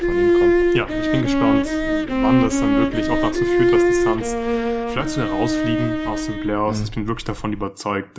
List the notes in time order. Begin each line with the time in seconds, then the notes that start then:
0.00 F4
0.88 D#4
1.23 C#4
1.64 D#4
2.08 C4
2.49 C#4
2.92 D#4
3.33 F4
4.19 A#3
4.98 D#4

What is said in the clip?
von ihm kommen. Ja, ich bin gespannt, wann das dann wirklich auch dazu führt, dass die Suns vielleicht sogar rausfliegen aus den Playoffs. Mhm. Ich bin wirklich davon überzeugt,